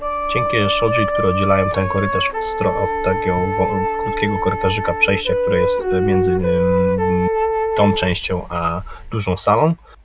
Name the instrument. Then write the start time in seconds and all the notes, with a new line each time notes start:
flute
0.00 D5
1.73 C#5
2.32 A4
5.25 B4
5.80 F#4
6.42 B4
6.97 A4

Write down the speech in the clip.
Cienkie shoji, które oddzielają ten korytarz od, od takiego krótkiego korytarzyka przejścia, które jest e, między tą częścią a dużą salą.